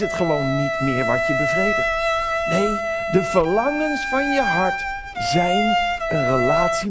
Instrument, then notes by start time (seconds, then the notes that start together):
violin
0.00 E5
3.44 G5
5.15 F5
5.99 E5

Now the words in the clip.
het gewoon niet meer wat je bevredigt. Nee, de verlangens van je hart zijn een relatie